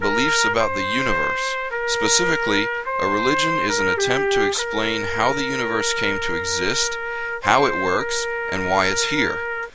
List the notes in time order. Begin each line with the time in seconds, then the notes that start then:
0.00 A#4
0.59 C5
1.70 A#4
2.85 C5
3.69 A#4
3.97 G4
4.57 A#4
7.43 C5
7.98 A#4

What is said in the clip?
beliefs about the universe. Specifically, a religion is an attempt to explain how the universe came to exist, how it works, and why it's here.